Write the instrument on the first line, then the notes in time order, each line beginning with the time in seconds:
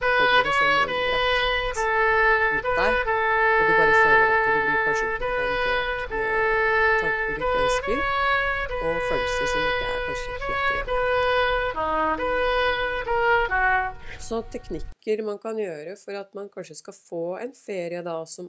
oboe
0.01 B4
0.44 C#5
0.87 B4
1.75 A4
2.63 B4
3.05 A4
5.20 B4
6.10 A4
7.40 B4
7.82 C#5
8.69 B4
10.40 C#5
10.87 B4
11.74 D#4
12.17 B4
13.06 A#4
13.49 F#4